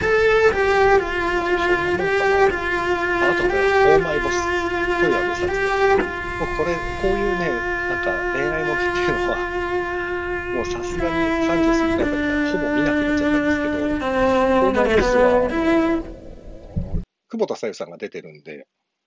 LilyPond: \new Staff \with { instrumentName = "cello" } { \time 4/4 \tempo 4 = 120 a'4 g'4 f'2 | g'4 f'2 g'4 | f'2. g'4 | f'1~ |
f'1~ | f'2 e'2 | d'1 | c'4. b16 a16 b4 e'4 | }